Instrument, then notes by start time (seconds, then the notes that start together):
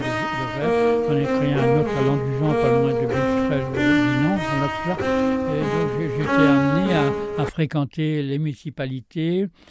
double bass
0.00 D#4
0.61 A#3
1.23 C4
1.58 A#3
1.86 G#3
2.48 A#3
3.12 C4
3.76 D4
4.36 D#4
5.00 C4
5.60 G#3
6.26 C#4
6.85 G#3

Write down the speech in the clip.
de, Rennes, j'en ai créé un autre à Landujan, pas loin de Bécherel, Dinan, tout ça. Et donc j'étais amené à, fréquenter les municipalités